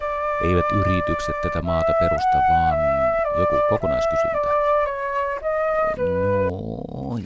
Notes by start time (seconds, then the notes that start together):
0.00 D5
1.64 E5
2.17 F#5
2.70 E5
3.24 D5
3.81 E5
4.34 D5
4.85 C#5
5.41 D#5
5.97 B4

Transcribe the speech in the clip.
eivät yritykset tätä maata perusta, vaan joku kokonaiskysyntä– no